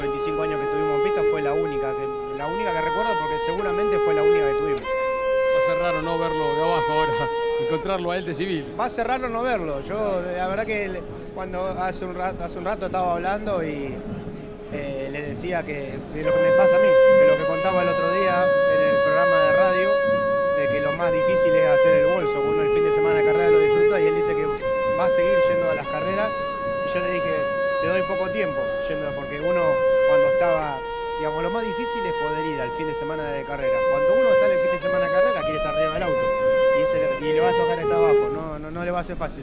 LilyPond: \new Staff \with { instrumentName = "violin" } { \time 4/4 \tempo 4 = 50 gis'2 ais'4 gis'4 | c''4 ais'4. gis'4.~ | gis'1~ | gis'4. c''4 cis''4.~ |
cis''4. c''4 gis'4.~ | gis'8 c''4 cis''2~ cis''8~ | cis''8 c''4 ais'2~ ais'8 | c''4 cis''8 dis''8 c''4 ais'8 gis'8 | }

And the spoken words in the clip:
25 años que tuvimos en pista, fue la única que, la única que recuerdo porque seguramente fue la única que tuvimos. Va a ser raro no verlo de abajo ahora, encontrarlo a él de civil. Va a ser raro no verlo. Yo, la verdad que cuando hace un rato, hace un rato estaba hablando y eh, le decía que, que lo que me pasa a mí, que lo que contaba el otro día en el programa de radio, de que lo más difícil es hacer el bolso, uno el fin de semana de carrera lo disfruta y él dice que va a seguir yendo a las carreras y yo le dije, te doy poco tiempo yendo, porque uno cuando estaba, digamos, lo más difícil es poder ir al fin de semana de carrera. Cuando uno está en el fin de semana de carrera quiere estar arriba del auto y, ese, y le va a tocar estar abajo, no, no, no le va a ser fácil,